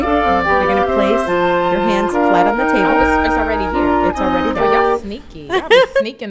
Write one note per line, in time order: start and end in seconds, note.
0.00 0.23 D4
0.00 0.44 A4
0.00 0.86 D5
0.00 0.42 F5
0.23 0.44 C4
0.43 0.86 B3
0.43 1.25 G4
0.43 0.64 G5
0.66 0.86 F5
0.86 1.26 C4
0.86 2.13 C5
0.86 1.27 E5
1.25 2.10 F3
1.25 2.52 F4
1.25 2.11 A5
2.10 2.52 D4
2.10 4.13 A#4
2.10 2.55 F5
2.56 3.72 D#4
2.56 3.70 D#4
2.56 3.50 G5
3.50 3.71 G#5
3.70 4.14 D4
3.70 4.12 F4
3.70 4.10 A#5
4.10 4.57 C4
4.10 4.55 D#4
4.10 4.54 D#5
4.10 4.52 G#5
4.54 4.99 A#3
4.54 4.99 G4
4.54 4.96 D5
4.54 5.01 G5